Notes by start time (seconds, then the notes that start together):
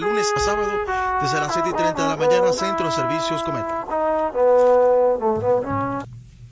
0.01 G#4
0.87 F#4
1.49 E4
1.74 D#4
1.95 C#4
2.18 B3
2.57 E4
3.89 D#4
4.33 B3
5.19 A3
5.40 B3
5.62 C#4